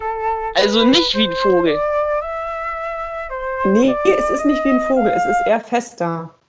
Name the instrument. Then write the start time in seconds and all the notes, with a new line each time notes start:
flute
0.00 A4
0.55 B4
1.13 C5
1.66 D5
2.21 E5
3.29 C5
3.87 D5
4.38 D#5
4.95 F5